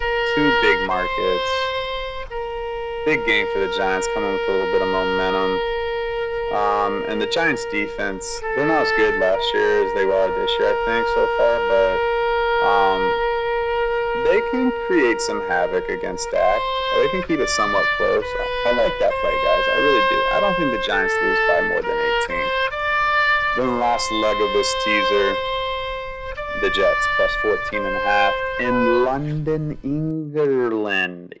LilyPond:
\new Staff \with { instrumentName = "oboe" } { \time 4/4 \tempo 4 = 66 ais'4 c''4. ais'4.~ | ais'1~ | ais'4~ ais'16 a'4 ais'4.~ ais'16~ | ais'1~ |
ais'2 c''4 d''4 | b'4 c''2 a'4 | ais'8 c''8 d''4 c''2~ | c''4 d''4. c''4 b'8 | }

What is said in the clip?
two big markets, big game for the Giants coming with a little bit of momentum. Um, and the Giants' defense, they're not as good last year as they were this year, I think, so far, but um, they can create some havoc against Dak. They can keep it somewhat close. I, I like that play, guys. I really do. I don't think the Giants lose by more than 18. Then the last leg of this teaser, the Jets plus 14 and a half in London, England.